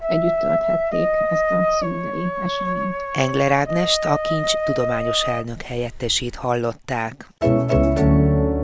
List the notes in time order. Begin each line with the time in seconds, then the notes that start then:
0.00 E5
0.90 D#5
1.81 C#5
3.64 D#5